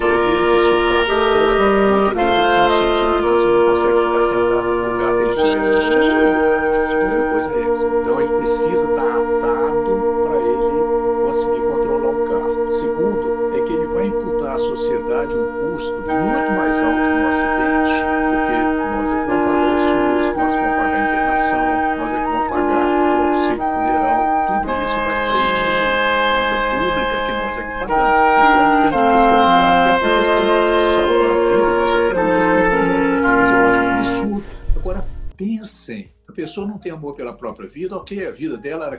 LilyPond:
<<
  \new Staff \with { instrumentName = "flute" } { \time 4/4 \tempo 4 = 56 d''4 dis''4 f''8 dis''8 d''4~ | d''4 g''2 f''4~ | f''1~ | f''2. g''4~ |
g''4. gis''4. g''4~ | g''8 gis''16 ais''16 gis''4 g''4 gis''4~ | gis''2 g''4 f''4 | dis''4 cis''4 c''8 ais'4. | }
  \new Staff \with { instrumentName = "oboe" } { \time 4/4 ais'2 c''4 ais'4~ | ais'1~ | ais'1~ | ais'1~ |
ais'1~ | ais'2. c''4~ | c''2 ais'4 c''4~ | c''4. ais'8 a'4 f'4 | }
  \new Staff \with { instrumentName = "clarinet" } { \time 4/4 f'4 g'4 f'2~ | f'4 dis'2 d'4~ | d'1~ | d'2. dis'4~ |
dis'2 f'4 dis'4~ | dis'4 f'4 dis'2~ | dis'2~ dis'8 d'8 c'4 | f'2 dis'8 cis'4. | }
  \new Staff \with { instrumentName = "bassoon" } { \time 4/4 ais4 a8 g8 a4 ais4 | ais,4 dis2 ais4~ | ais1~ | ais2. dis'4~ |
dis'2 d'4 dis'4~ | dis'4 d'4 dis'4 gis4~ | gis2 dis'4 a8 f8 | a4 ais4 f4 ais,4 | }
>>